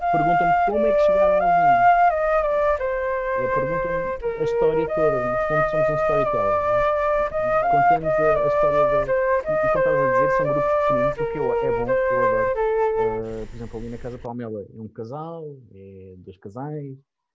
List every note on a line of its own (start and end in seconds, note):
0.00 0.70 F5
0.72 1.40 D5
1.40 2.09 F5
2.10 2.42 D#5
2.42 2.77 D5
2.78 4.18 C5
4.21 4.87 A#4
4.87 6.24 D#5
6.24 7.29 D5
7.30 7.62 D#5
7.62 7.97 F5
8.02 8.35 D#5
8.35 9.05 D5
9.07 9.42 C5
9.44 9.75 D#5
9.75 10.44 C5
10.44 11.14 D5
11.16 11.86 A#4
11.86 12.54 C5
12.54 13.24 A4